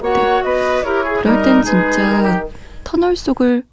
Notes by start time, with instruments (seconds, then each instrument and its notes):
0.00 bassoon A#3, clarinet F#4, oboe C#5, flute F#5
0.42 bassoon B3, oboe B4, flute D#5
0.82 bassoon E4, clarinet G4, oboe A#4, flute C#5
1.04 oboe G#4, clarinet G#4
1.23 bassoon G3, clarinet D#4, oboe A#4, flute D#5
1.64 bassoon G#3, oboe G#4, flute B4
2.06 bassoon D#3, flute A#4
2.23 oboe G4